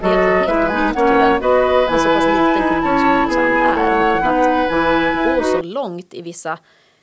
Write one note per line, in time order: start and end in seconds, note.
0.00 0.47 F#3
0.00 0.47 F#4
0.00 0.47 A4
0.00 0.46 D#5
0.46 0.93 G#3
0.46 0.70 E4
0.46 0.93 B4
0.46 0.68 E5
0.68 0.94 D#4
0.68 0.91 G#5
0.92 1.40 A#3
0.92 1.39 C#4
0.92 1.41 C#5
0.92 1.39 F#5
1.39 1.87 B3
1.39 1.86 F#4
1.39 2.81 B4
1.39 1.87 D#5
1.87 2.33 E3
1.87 4.21 E4
1.87 2.81 G#5
2.33 2.57 E4
2.57 2.80 D#4
2.81 3.27 C#4
2.81 3.27 C#5
2.81 3.28 A5
3.27 3.73 B3
3.27 3.74 G#4
3.27 3.76 G#5
3.73 4.20 A3
3.73 4.21 C#5
3.73 4.68 F#5
4.20 4.67 B3
4.20 4.68 D#4
4.20 5.61 B4
4.68 5.14 E3
4.68 5.39 E4
4.68 5.38 G#5
5.14 5.37 E4
5.38 5.61 D#4
5.38 5.61 F#4
5.38 5.61 B4